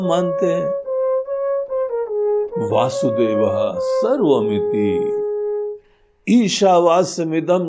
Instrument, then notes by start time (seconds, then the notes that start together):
horn
0.00 C#5
0.84 C5
1.25 C#5
1.68 C5
1.89 A#4
2.06 G#4
2.51 A#4
2.70 C5
2.90 C#5
3.73 C5
4.15 G#4